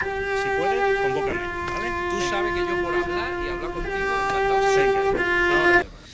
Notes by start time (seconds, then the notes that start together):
0.01 G4
1.31 F4
3.84 G4
5.17 F4